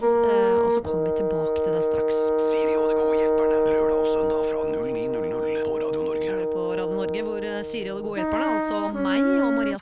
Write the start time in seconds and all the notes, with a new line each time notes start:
0.00 A#3
0.83 D#3
8.15 D#4
8.93 C#4